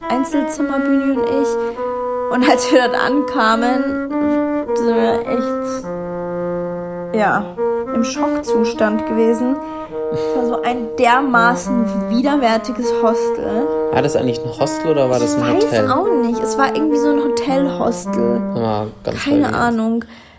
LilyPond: \new Staff \with { instrumentName = "bassoon" } { \time 4/4 \tempo 4 = 103 e'8 dis'8 cis'4 ais4 b4~ | b2 cis'4 d'4 | ais4 c'4 f2~ | f4 ais8 c'8 d'8 ais8 dis'4~ |
dis'4 dis2~ dis8 f8 | g4 gis4 ais4 dis4~ | dis4 dis'4 d'4 c'8 ais8 | a4 ais4 f4 g4 | }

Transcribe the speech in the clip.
Einzelzimmer, Bühne und ich. Und als wir dort ankamen, sind wir echt, ja, im Schockzustand gewesen. Es war so ein dermaßen widerwärtiges Hostel. War das eigentlich ein Hostel oder war das ein Hotel? Ich weiß auch nicht. Es war irgendwie so ein Hotel-Hostel. Ja, ganz Keine verwirrt. Ahnung.